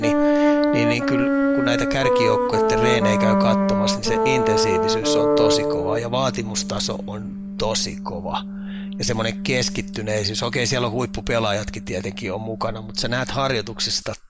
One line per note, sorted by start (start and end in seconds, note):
0.00 0.97 D4
0.97 1.97 C#4
2.00 2.50 B3
2.50 2.98 A3
2.98 3.98 G3
4.04 5.00 A3
5.00 5.99 D3
5.99 13.99 G3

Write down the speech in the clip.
niin, niin, niin kyllä kun näitä kärkijoukkoiden reenejä käy katsomassa, niin se intensiivisyys on tosi kova ja vaatimustaso on tosi kova. Ja semmoinen keskittyneisyys, okei siellä on huippupelaajatkin tietenkin on mukana, mutta sä näet harjoituksesta